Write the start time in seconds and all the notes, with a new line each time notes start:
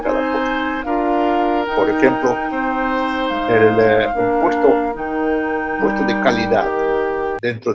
0.00 C4 D#4 C5 G#5
0.83 D4 F4 A#4 F5
1.65 D#4 G5
2.50 C4 C5
3.29 G#3 F5
4.14 A#3 D4 A#4
4.93 D#3 D#4 G5
5.78 G3
6.58 D#3 G4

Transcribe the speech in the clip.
cada puesto. Por ejemplo, eh, un, puesto, un puesto de calidad dentro